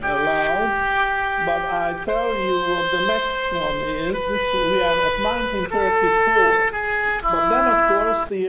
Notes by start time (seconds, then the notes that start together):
0.02 G4
2.07 C5
4.13 B4
5.70 A4
6.71 G#4
7.22 E4